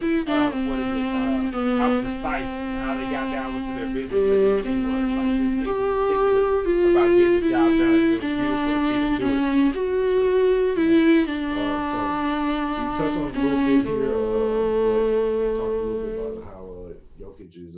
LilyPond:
\new Staff \with { instrumentName = "viola" } { \time 4/4 \tempo 4 = 117 e'8 d'8 c'2 b4 | c'1 | g4 c'2 g'4~ | g'4 f'4. e'4. |
d'2 cis'4 fis'4~ | fis'4 e'4 d'2~ | d'2 cis'4 a4~ | a1 | }